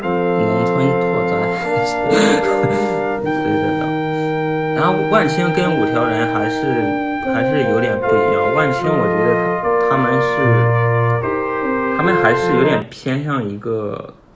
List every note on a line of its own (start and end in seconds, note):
0.00 1.62 F3
0.00 1.60 C4
0.00 1.61 A4
0.00 3.22 F5
1.62 2.02 A#3
1.62 3.21 D4
1.62 7.22 A#4
2.04 2.41 A3
2.41 3.21 G3
3.21 5.63 D#3
3.21 8.00 D#4
3.21 8.02 G5
5.63 6.79 D#4
6.79 7.19 D4
7.23 7.63 C4
7.23 8.84 C5
7.63 8.03 A#3
8.00 8.79 A3
8.00 11.20 F4
8.00 8.82 F5
8.79 9.59 F3
8.79 9.62 A4
8.79 9.63 D#5
9.62 10.43 A#3
9.62 12.01 A#4
9.62 11.21 D5
10.43 11.23 A#2
11.21 11.62 D#4
11.21 12.02 G4
11.21 12.81 C5
11.62 12.02 C4
12.01 12.62 F4
12.01 12.40 F4
12.01 12.81 A4
12.40 12.80 F3
12.62 12.82 D#4